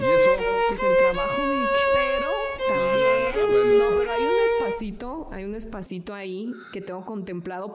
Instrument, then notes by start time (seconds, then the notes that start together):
violin
0.00 C5
0.38 A#4
0.78 C5
1.13 C#5
2.58 C5
3.34 G#4
4.06 A#4